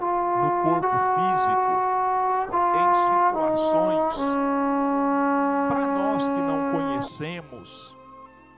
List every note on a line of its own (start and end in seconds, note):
0.00 0.81 F4
0.81 2.48 F#4
2.52 3.33 F4
3.33 4.16 D#4
4.16 7.07 C#4